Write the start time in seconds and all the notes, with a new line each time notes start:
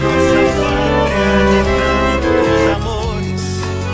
0.00 C4 E4 G4 C5
0.53 B3 D4 D5
0.83 A4
1.09 G3 G4 B4
1.65 C4 C5 E5
2.18 B3 E4 A4 C5
2.47 A3